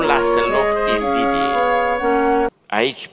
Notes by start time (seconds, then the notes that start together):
0.00 A#3 F4 A#4 C#5
0.25 C#5
0.48 G#3 G#4 D#5
0.74 C5
0.99 C#4 C#5 F5
1.52 B3
1.98 A#3 C#4 F#5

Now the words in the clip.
lasă loc invidiei. Aici